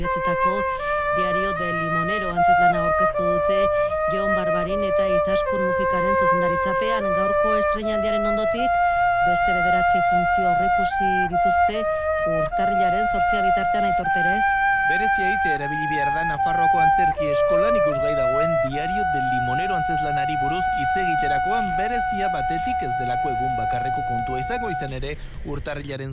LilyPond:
\new Staff \with { instrumentName = "flute" } { \time 4/4 \tempo 4 = 77 c''4 d''4 dis''4 f''8 dis''8 | d''4 dis''4 d''4 c''4~ | c''4 d''4 e''4 f''4~ | f''2 g''8 f''8 dis''4 |
f''2 g''2 | gis''4 g''4 d''4 e''4 | fis''1~ | fis''1 | }